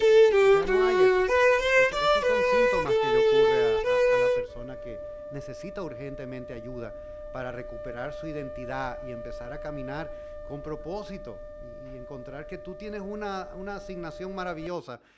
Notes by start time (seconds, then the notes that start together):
0.00 A4
0.31 G4
0.67 F#4
1.28 B4
1.60 C5
1.91 D5
2.22 B4
2.87 A4
3.83 B4
4.47 D5